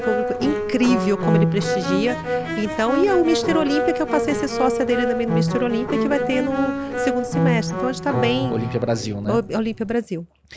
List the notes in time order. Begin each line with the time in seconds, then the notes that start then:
0.00 B3
0.43 G#3
0.86 F#3
1.21 E3
1.63 B3
1.83 C#4
2.05 D#4
2.24 B3
2.45 E4
2.65 D#4
2.86 C#4
3.06 B3
3.24 A#3
3.47 F#3
3.67 B3
4.07 A#3
4.29 G#3
4.48 A#3
4.90 B3
5.28 E3
5.48 F#3
5.68 G#3
5.91 A3
6.11 B3
6.31 D4
6.50 C#4
6.92 B3
7.32 E3
7.70 F#3
8.12 B2